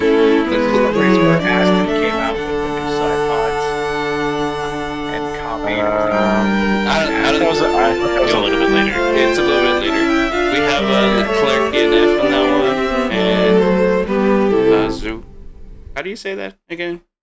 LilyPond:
<<
  \new Staff \with { instrumentName = "violin" } { \time 4/4 \tempo 4 = 128 a'4 b'4 cis''4 d''4 | e''4 fis''2.~ | fis''1~ | fis''4 g''2 a''4~ |
a''2 g''4 f''8 g''8~ | g''4 a''8 g''8 f''4 e''4~ | e''4 d''2 e''4 | d''4 c''4 b'4 a'4 | }
  \new Staff \with { instrumentName = "violin" } { \time 4/4 e'4. fis'8 gis'4 a'4~ | a'1~ | a'1~ | a'4 ais'2 a'4~ |
a'4 d''4 g'4 c''4 | d''4 e''4. d''4. | cis''4 a'4 g'2 | a'2 g'2 | }
  \new Staff \with { instrumentName = "viola" } { \time 4/4 cis'4 b4 e'4 d'4~ | d'8 cis'8 d'2.~ | d'1~ | d'2. e'4 |
f'2 e'4 f'4~ | f'4 e'4 f'8 a'8 ais'4 | a'8 g'8 f'4 d'4 c'8 b8 | a2 b4 e'4 | }
  \new Staff \with { instrumentName = "cello" } { \time 4/4 a4 gis4 fis8 e8 fis4 | a4 d2.~ | d1~ | d4 g2 cis'4 |
d'8 c'8 ais8 a8 ais8 g8 a4 | b4 cis'4 d'4 g4 | a4 d'4 b4 c'4 | fis2 g4 c4 | }
>>